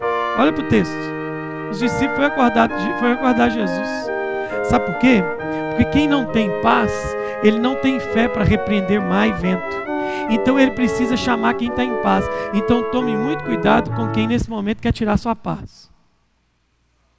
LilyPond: <<
  \new Staff \with { instrumentName = "trumpet" } { \time 4/4 \tempo 4 = 134 d''4 dis''2. | f''4 g''4 gis''4 g''4 | gis''4 g''4 f''2 | g''2 dis''2~ |
dis''4 e''2 fis''4 | d''4 e''4 fis''4 e''4~ | e''2 d''2 | cis''4 b'2 a'4 | }
  \new Staff \with { instrumentName = "horn" } { \time 4/4 ais'1~ | ais'1 | c''4 g'4 c''4 ais'4~ | ais'2 c''2~ |
c''4 cis''4 b'4 cis''4 | b'4 a'8 g'8 fis'4 b'4 | a'4 g'4 fis'4 b'4 | a'2 gis'4 e'4 | }
  \new Staff \with { instrumentName = "trombone" } { \time 4/4 f'4 g'2. | d'4 dis'4 f'4 dis'4~ | dis'2. d'4 | dis'2. gis'4~ |
gis'2. fis'4~ | fis'4 e'4 d'2 | cis'2 d'4 e'4~ | e'4 fis'4 e'8 d'8 cis'4 | }
  \new Staff \with { instrumentName = "tuba" } { \time 4/4 ais4 dis2. | ais4 dis'4 d'4 dis'4 | c'4 ais4 gis4 ais4 | dis2 gis2~ |
gis4 cis'4 gis4 ais4 | b4 cis'4 d'4 g4 | a8 g8 fis4 b8 a8 gis4 | a4 d4 e4 a,4 | }
>>